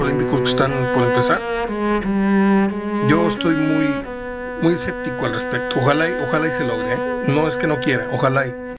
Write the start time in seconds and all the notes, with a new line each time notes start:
0.00 B2
0.69 B3
1.34 A#3
1.68 G#3
2.04 G3
2.69 G#3
3.36 C#4
4.04 B3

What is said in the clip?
Olímpicos que están por empezar? Yo estoy muy, muy escéptico al respecto. Ojalá y, ojalá y se logre. ¿eh? No es que no quiera, ojalá y